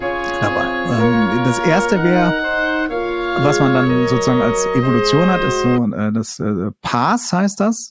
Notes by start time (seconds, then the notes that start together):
0.00 C#4 F4 G#4 C#5
0.45 C4
0.97 A#3 A#4
1.93 D#4 F#5
2.42 C5
2.89 A#3 F4 C#5 F5
3.40 G#3
3.86 F#3 A#4 D#5
4.82 G#3 G#4 C5
5.35 F#4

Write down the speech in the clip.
dabei. Ähm, das erste wäre, was man dann sozusagen als Evolution hat, ist so äh, das äh, Pass heißt das.